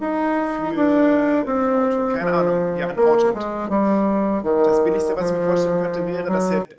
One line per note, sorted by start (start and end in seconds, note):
0.00 0.74 D#4
0.75 1.45 D4
1.45 2.19 C4
2.20 2.94 F3
2.96 3.33 A#3
3.34 3.69 G#3
3.69 4.42 G3
4.42 5.16 D#3
5.19 6.27 F3
6.27 6.64 F#3